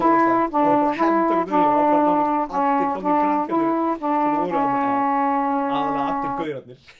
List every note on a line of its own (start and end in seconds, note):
0.00 0.49 E4
0.50 0.95 D4
0.95 1.45 E4
1.48 2.47 D4
2.48 2.98 C#4
3.00 3.47 D4
3.47 3.96 E4
3.98 4.47 D4
4.47 6.45 C#4